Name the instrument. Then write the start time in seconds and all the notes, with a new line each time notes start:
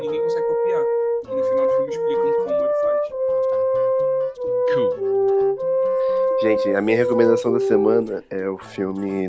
horn
0.00 A#4
1.27 C5
1.87 A#4
2.47 D5
3.10 C5
4.37 B4
4.96 G4
5.56 C5
6.85 B4
7.44 G4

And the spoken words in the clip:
ninguém consegue copiar. E no final do filme explicam como ele faz. Cool. Gente, a minha recomendação da semana é o filme